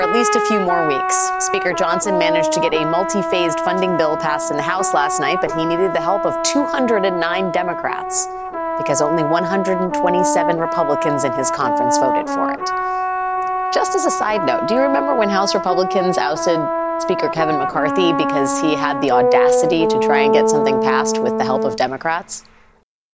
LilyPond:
\new Staff \with { instrumentName = "trombone" } { \time 4/4 \tempo 4 = 88 gis'4 fis'4. e'8 dis'4 | e'2. fis'4 | e'2.~ e'8 fis'8~ | fis'8 e'2 d'4 e'8~ |
e'4 d'4 cis'8 fis'4.~ | fis'4 e'2 fis'4 | e'4. fis'8 cis'2 | b4 a2. | }